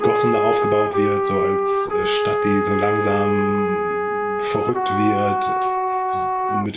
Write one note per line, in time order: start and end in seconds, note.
0.00 0.92 G#4
0.92 1.87 G4
1.90 4.74 G#4
4.74 6.65 F#4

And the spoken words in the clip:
Gotham da aufgebaut wird, so als äh, Stadt, die so langsam verrückt wird, mit